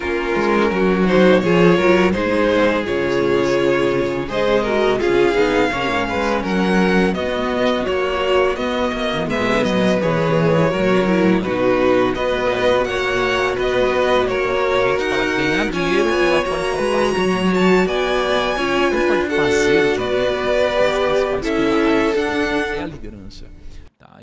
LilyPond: <<
  \new Staff \with { instrumentName = "violin" } { \time 4/4 \tempo 4 = 84 ais'4. c''8 cis''4 c''4 | cis''2 dis''4 f''4~ | f''4 fis''4 dis''4 cis''4 | dis''4 e''8 dis''8 cis''2 |
b'4 dis''4 fis''4 dis''4 | cis''4 fis''4 gis''4 ais''4~ | ais''8 a''8 gis''2 fis''4 | d''2 e''4 fis''4 | }
  \new Staff \with { instrumentName = "violin" } { \time 4/4 f'4 fis'4 gis'8 ais'8 gis'4~ | gis'2 c''8 ais'8 gis'4 | cis''8 b'8 ais'4 fis'2~ | fis'4 b'2 ais'4 |
fis'4 b'4 cis''4 b'4 | ais'2 cis''4. b'8 | cis''4 d''4 cis''8 b'8 a'4 | b'2 a'2 | }
  \new Staff \with { instrumentName = "viola" } { \time 4/4 cis'4. dis'8 f'4 dis'4 | f'2 gis'8 fis'8 f'8 dis'8 | cis'2 b4 fis4 | b2 gis'4 fis'8 e'8 |
dis'4 fis'2.~ | fis'2 f'4 fis'4~ | fis'2 f'4 fis'4~ | fis'4 g'4 e'4 d'4 | }
  \new Staff \with { instrumentName = "cello" } { \time 4/4 ais8 gis8 fis4 f8 fis8 gis4 | cis2 gis4 cis'8 b8 | ais8 gis8 fis4 b4 ais4 | b8 ais8 gis8 fis8 e4 fis4 |
b,4 b4 ais4 b4 | ais4 dis'4 cis'8 b8 ais8 gis8 | fis4 b4 cis'8 d'4. | b2 cis'4 d'4 | }
>>